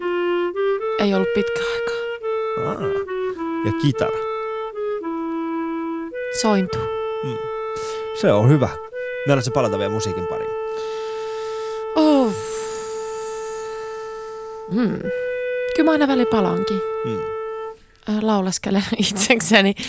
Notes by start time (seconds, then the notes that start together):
0.00 F4
0.53 G4
0.79 A4
1.11 A#4
2.20 A4
2.79 G4
3.05 F#4
3.34 E4
3.91 A4
4.72 G#4
5.01 E4
6.11 B4
6.67 A4
8.91 B4
9.45 A4
15.02 B4
16.09 A4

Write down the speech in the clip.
Ei ollut pitkä aikaa. Ah. Ja kitara. Sointu. Se on hyvä. Nähdään se palata vielä musiikin pariin. Oh. Hmm. Kyllä mä aina väli palaankin. Mm. Äh, Laulaskelen itsekseni.